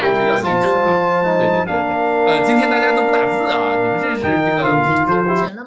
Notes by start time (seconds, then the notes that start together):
0.00 G3 E4 A#4 G5
0.42 F3 F4 C5 A5
0.62 G3
0.84 F3
1.24 D#4
1.66 A#3 D4 A#4 F5
4.22 D#3 D#4 G5
4.61 D3 F4 F5
4.86 D#3
5.05 F3 A4 C5
5.26 E4 G4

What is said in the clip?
比较有意思啊。对对对对，呃，今天大家都不打字啊，你们这是这个听听入神了吗？